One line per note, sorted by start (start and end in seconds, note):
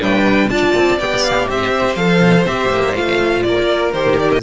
0.00 0.49 G3
0.00 0.49 D4
0.00 0.49 B4
0.00 0.49 G5
0.49 0.74 D4
0.49 0.99 F4
0.49 1.48 D5
0.49 0.98 A5
0.75 0.99 C4
0.99 1.48 B3
0.99 1.97 G4
0.99 1.23 G5
1.23 1.47 F5
1.48 1.96 C4
1.48 3.45 C5
1.48 1.95 E5
1.95 2.45 F3
1.95 2.46 A4
1.95 2.44 F5
2.45 2.69 C4
2.45 2.94 G4
2.45 2.95 E5
2.69 2.93 A#3
2.93 3.43 A3
2.93 3.93 F4
2.93 3.42 F5
3.42 3.93 A#3
3.42 4.39 A#4
3.42 3.92 D5
3.92 4.39 D#3
3.92 4.39 G4
3.92 4.17 C5
4.19 4.31 D5
4.32 4.39 D#5